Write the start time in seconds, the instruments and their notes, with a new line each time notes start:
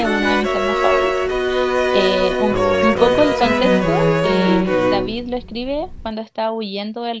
0.00 cello D4, viola F#4, violin A4 F#5
0.24 violin B4
0.44 cello A#3, violin C#5 E5
1.28 cello B3, violin B4 D#5
2.54 cello A#3, violin C#5
2.96 cello B3, violin B4 D#5
3.18 cello A#3
3.40 cello G#3, viola B3, violin E5
3.63 cello F#3, violin D#5
3.80 cello E3, viola G#4, violin C#5
4.21 cello F#3, viola F#4, violin A#4
4.45 viola E4
4.66 cello B2, viola D#4, violin F#4 B4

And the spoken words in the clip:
es uno de mis salmos favoritos. Eh, un, Oh, un poco el contexto, eh, David lo escribe cuando está huyendo del